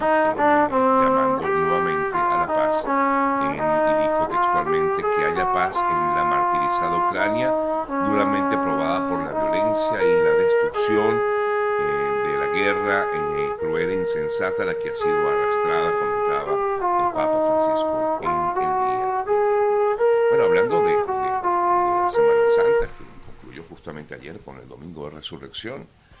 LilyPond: \new Staff \with { instrumentName = "trombone" } { \time 4/4 \tempo 4 = 84 dis'8 d'8 c'4 g'4 f'8 dis'8 | cis'4 dis'4 f'8 g'8 gis'8 fis'8 | f'2 dis'4 cis'4~ | cis'4 dis'4 ais'4 gis'4~ |
gis'2. ais'4~ | ais'4 gis'2 g'8 f'8 | dis'4. f'8 fis'4 gis'4 | ais'4 gis'8 fis'8 f'4 ais'4 | }